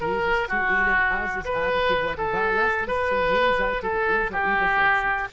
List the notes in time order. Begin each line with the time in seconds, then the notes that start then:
0.00 A#4
0.48 F#4
1.44 B4
2.17 A4
2.87 B4
3.82 A4
4.32 G4